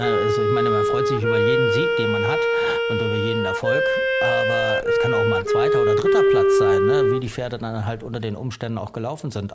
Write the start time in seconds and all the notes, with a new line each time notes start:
0.00 G#4
1.22 A#4
3.62 C5
4.83 A#4
5.44 G#4
6.02 G4